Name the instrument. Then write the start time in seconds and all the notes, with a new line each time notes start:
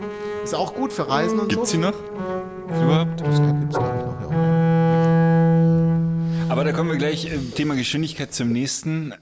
double bass
0.00 G#3
1.11 A3
1.65 G#3
2.16 F#3
2.69 E3
3.21 D3
3.77 B2
4.31 E3